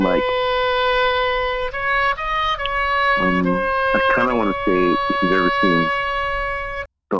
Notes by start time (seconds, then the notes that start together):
0.00 B4
1.72 C#5
2.17 D#5
2.58 C#5
3.44 C5
4.29 C#5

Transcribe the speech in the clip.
like, um, I kind of want to say if you've ever seen the